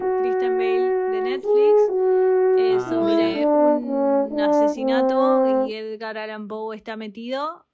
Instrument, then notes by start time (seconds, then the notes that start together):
horn
0.00 F#4
1.43 G#4
1.88 F#4
2.86 E4
3.33 D4
3.81 C#4
4.30 D4
4.75 C4